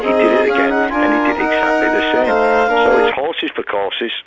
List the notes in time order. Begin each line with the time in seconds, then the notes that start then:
0.00 C4 D#4 G#4 D#5
0.46 C#4 F5
0.68 D#4 F#5
0.90 D4 F4 A#4 G#5
1.36 D#4 F#5
2.24 A3 C5 F5
2.68 A#3 D4 A#4
2.90 G#4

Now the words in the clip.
He did it again, and he did exactly the same. So it's horses for courses.